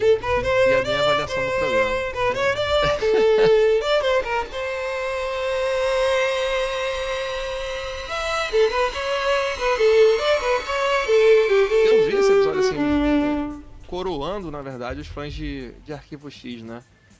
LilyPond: \new Staff \with { instrumentName = "violin" } { \time 4/4 \tempo 4 = 141 a'8 b'8 c''4 d''4 c''4~ | c''4 b'8 cis''8 d''4 a'4~ | a'4 d''8 c''8 ais'8 c''4.~ | c''1~ |
c''2. e''4 | a'8 b'8 cis''4. b'8 a'4 | d''8 b'8 cis''4 a'4 g'8 a'8~ | a'8 g'4 fis'8 d'2 | }